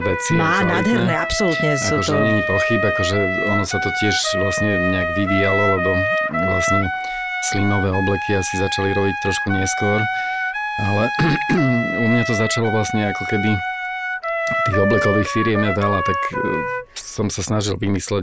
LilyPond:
\new Staff \with { instrumentName = "trumpet" } { \time 4/4 \tempo 4 = 114 b'2 e''2 | dis''2 e''4 fis''4 | dis''2 e''4 dis''4 | e''4 fis''2 gis''4~ |
gis''2 fis''2 | gis''2 e''2 | fis''2. e''4 | d''4 cis''8 d''16 e''16 cis''4 b'4 | }